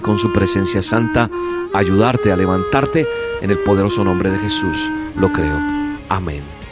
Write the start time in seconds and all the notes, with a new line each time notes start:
0.00 F4
0.84 D#4
1.29 F4
1.68 G4
2.13 G#4
2.98 A#4
3.44 G4
3.85 F4
4.24 D#4
5.13 D4